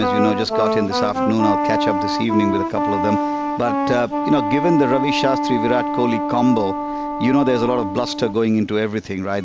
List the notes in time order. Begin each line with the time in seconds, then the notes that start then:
0.00 B3
0.47 A3
0.89 B3
1.12 C4
1.36 D4
2.25 E4
2.71 D4
3.60 C#4
4.06 D4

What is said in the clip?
as you know, just got in this afternoon. I'll catch up this evening with a couple of them. But, uh, you know, given the Ravi Shastri Virat Kohli combo, you know there's a lot of bluster going into everything, right?